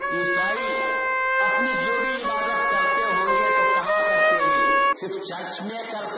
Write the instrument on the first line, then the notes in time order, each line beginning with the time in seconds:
trumpet
0.00 C#5
0.56 C5
2.22 C#5
3.26 C5
3.85 D#5
4.39 C#5